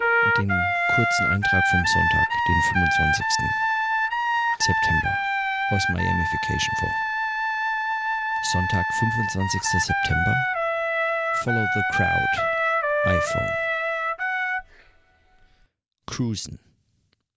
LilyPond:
\new Staff \with { instrumentName = "trumpet" } { \time 4/4 \tempo 4 = 131 ais'4 f''2 g''4 | a''4 ais''4 g''4 a''4~ | a''4 ais''4 a''4 g''4~ | g''4 a''2.~ |
a''1~ | a''8 ais''8 a''8 g''8 fis''4 e''4~ | e''4 fis''4 g''4 e''4 | d''4 e''2 fis''4 | }